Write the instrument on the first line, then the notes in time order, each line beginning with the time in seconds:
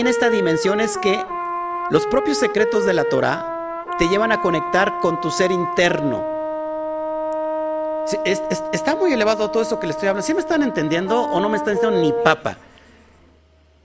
trombone
0.00 A#4
0.64 G#4
0.94 F#4
1.28 F4
1.92 G#4
2.56 A#4
3.22 E4
3.87 F4
5.85 D#4
11.05 D4
11.72 A#3